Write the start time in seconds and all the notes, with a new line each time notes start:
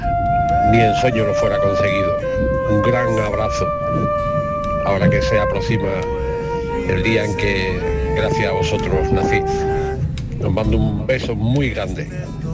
0.00 F5
1.10 D5
2.21 C5
3.30 D5
4.98 C5
5.54 A#4
7.79 A4
8.89 G4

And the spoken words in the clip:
ni en sueño lo fuera conseguido. Un gran abrazo, ahora que se aproxima el día en que, gracias a vosotros, nací. Os mando un beso muy grande.